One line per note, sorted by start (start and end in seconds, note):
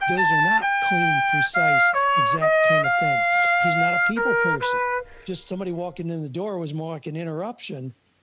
0.00 0.17 G5
0.17 0.61 A5
0.61 1.50 G5
1.53 1.93 F5
1.93 2.37 C#5
2.40 2.83 D#5
2.83 4.16 F5
4.16 4.60 A#4
4.60 5.05 B4